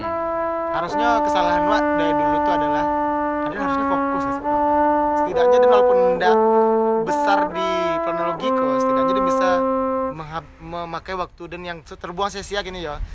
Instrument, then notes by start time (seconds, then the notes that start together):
trombone
0.00 E4
0.89 D4
3.55 C#4
4.42 D4
5.31 B3
6.20 A3
7.05 D4
7.50 E4
8.39 C4